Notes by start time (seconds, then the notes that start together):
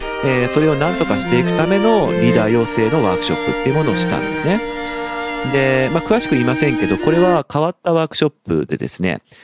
0.00 D#4 G4 A#4 D#5
0.21 D4
0.39 C4 C5
0.63 A#3
0.82 A3 C4 F5
1.04 G3
1.22 F3 F4 A#4
1.43 A4 D#5
1.62 A#3 A#4 D5
2.03 F3 A4 C5
2.25 D#4
2.46 A#3 D4 A#4
3.28 F5
3.68 D#3 D#4 G5
3.90 F3
4.14 G3
4.31 D#3
4.51 A#3 D4 F5
6.17 D#4 G5
6.77 G#5
6.98 D4 F4 A#5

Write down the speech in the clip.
えー、それを何とかしていくためのリーダー養成のワークショップっていうものをしたんですね。で、まあ、詳しく言いませんけど、これは変わったワークショップでですね、